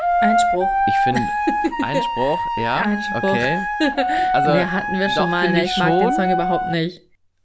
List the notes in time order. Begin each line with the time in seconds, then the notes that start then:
0.00 F5
0.59 G5
1.11 G#5
1.70 A#5
2.81 G#5
3.95 F#5
4.50 G#5
5.63 F#5